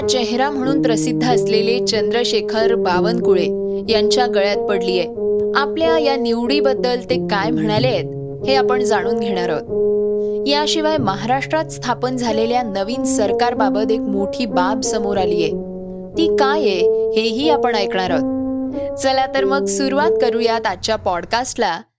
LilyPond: \new Staff \with { instrumentName = "tuba" } { \time 4/4 \tempo 4 = 93 gis4 dis4 g4 gis4 | g8 f8 g4 gis4 ais4 | gis4 ais4 gis8 fis8 f8 dis8 | cis4 gis4 ais4 gis4~ |
gis4 cis2 cis'4 | c'8 ais8 c'4 cis'8 c'8 ais8 gis8 | fis4 gis4 a4 ais4 | c'4 cis'4 g4 a4 | }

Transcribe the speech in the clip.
चेहरा म्हणून प्रसिद्ध असलेले चंद्रशेखर बावनकुळे यांच्या गळ्यात पडलीय. आपल्या या निवडीबद्दल ते काय म्हणाले आहेत हे आपण जाणून घेणार आहोत. याशिवाय महाराष्ट्रात स्थापन झालेल्या नवीन सरकारबाबत एक मोठी बाब समोर आली आहे ती काय आहे हेही आपण ऐकणार आहोत. चला तर मग सुरुवात करूयात आजच्या पॉडकास्टला